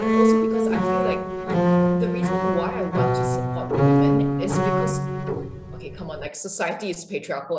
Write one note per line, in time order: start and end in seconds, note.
0.00 0.75 A3
0.76 1.51 F#3
1.53 2.26 F3
2.26 2.96 F#3
2.96 3.71 B2
3.77 4.52 C#3
4.53 5.28 F#3